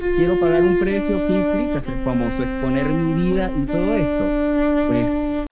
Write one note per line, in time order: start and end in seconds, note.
0.00 0.89 F4
0.89 1.80 D4
1.85 3.67 C4
3.67 5.47 D4